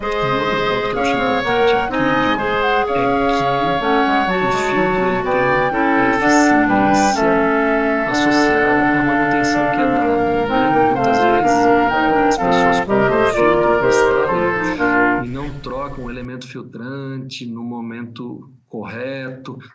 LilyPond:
<<
  \new Staff \with { instrumentName = "flute" } { \time 4/4 \tempo 4 = 126 dis''2 f''4 fis''4 | gis''4. fis''8 f''2 | fis''4 a''2 g''4~ | g''4 fis''4 g''4 e''4~ |
e''4 fis''2 f''4~ | f''2 g''4 f''4~ | f''4 g''4 f''4 dis''4 | d''4 c''2 ais'4 | }
  \new Staff \with { instrumentName = "oboe" } { \time 4/4 c''2 cis''2 | dis''4 c''4 cis''2~ | cis''2. d''4 | a'2 b'4 a'4~ |
a'1~ | a'4 ais'2 c''4 | ais'2 a'4 ais'8 c''8 | d''8 ais'4. a'4 f'4 | }
  \new Staff \with { instrumentName = "clarinet" } { \time 4/4 gis'2. ais'4 | dis'4 gis'2. | cis'4 fis'2. | e'4 d'2 cis'4~ |
cis'4 d'2.~ | d'2 dis'4 c'8 f'8 | d'4 dis'8 d'8 c'4 g'4 | f'4 g'4 f'8 dis'8 d'4 | }
  \new Staff \with { instrumentName = "bassoon" } { \time 4/4 gis2 cis'8 c'8 ais4 | c'4 gis4 cis'2 | a8 gis8 fis8 gis8 fis4 b4 | cis'4 d'4 g4 a4~ |
a4 d2. | d'8 c'8 ais4 c'8 ais8 a4 | ais4 dis4 f4 g8 a8 | ais4 dis4 f4 ais,4 | }
>>